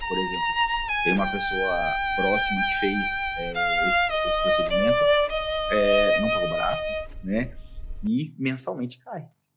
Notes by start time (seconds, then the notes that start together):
0.00 A#5
0.88 G#5
1.18 G5
3.54 F5
4.09 D#5
4.70 D5
5.29 D#5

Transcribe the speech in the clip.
Por exemplo, tem uma pessoa próxima que fez é, esse, esse procedimento, é, não pagou barato, né? E mensalmente cai